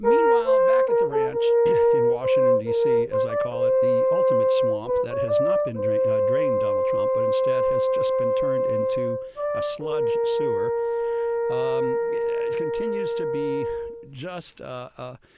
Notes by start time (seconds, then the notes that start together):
0.03 A#4
0.44 C5
0.87 A#4
1.11 A4
1.32 A#4
2.20 C5
2.65 A#4
3.10 C5
3.28 D5
3.51 C5
4.85 B4
5.09 C#5
5.27 D5
5.75 C5
9.35 D5
9.80 A#4